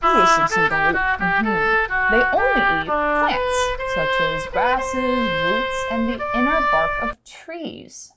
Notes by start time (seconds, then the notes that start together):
0.02 E4
0.49 A4
0.70 G4
0.93 F#4
1.19 G4
1.44 A4
1.89 F#4
2.36 G4
2.87 D4
3.30 B4
3.78 C5
4.52 B4
4.77 C5
6.18 D5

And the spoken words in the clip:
夜行性动物。They only eat plants, such as grasses, roots, and the inner bark of trees.